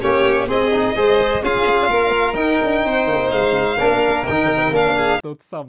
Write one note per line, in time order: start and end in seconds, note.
0.00 0.47 A#3
0.00 0.47 C#4
0.00 0.48 G4
0.00 0.47 C#5
0.47 0.94 C4
0.47 0.70 C4
0.47 0.95 G#4
0.47 1.44 D#5
0.72 0.95 D#4
0.95 1.42 G#3
0.95 1.42 G#4
0.95 1.42 C5
1.42 1.89 C#4
1.42 2.35 F4
1.42 1.90 G#4
1.42 2.34 F5
1.90 2.35 A#3
1.90 2.84 A#4
2.34 2.58 D#4
2.34 3.77 D#4
2.34 3.29 G5
2.62 2.85 D4
2.85 3.07 C4
2.85 3.77 C5
3.07 3.31 A#3
3.30 3.78 G#3
3.30 4.25 F5
3.77 4.27 A#3
3.77 4.25 D4
3.77 4.95 A#4
4.26 4.70 D#3
4.26 4.73 D#4
4.26 4.74 G5
4.70 5.17 A#3
4.70 5.20 D4
4.70 5.20 F5
4.96 5.20 G#4